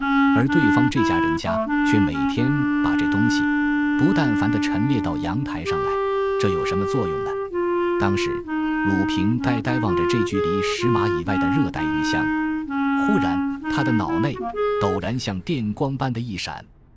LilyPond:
\new Staff \with { instrumentName = "clarinet" } { \time 4/4 \tempo 4 = 128 cis'4 d'4 e'4 a8 d'8~ | d'8 cis'8 d'2.~ | d'1 | g'1 |
f'2 dis'2 | cis'8 dis'8 f'4 gis'4 f'4 | cis'4 dis'2 cis'4~ | cis'4 dis'4 e'8 fis'16 ais16 gis'4 | }